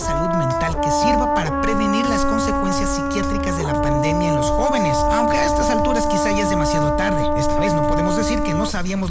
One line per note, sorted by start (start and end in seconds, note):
0.00 0.72 E4
0.73 1.45 D4
1.46 3.63 C#4
3.67 8.71 D4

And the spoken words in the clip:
salud mental que sirva para prevenir las consecuencias psiquiátricas de la pandemia en los jóvenes, aunque a estas alturas quizá ya es demasiado tarde. Esta vez no podemos decir que no sabíamos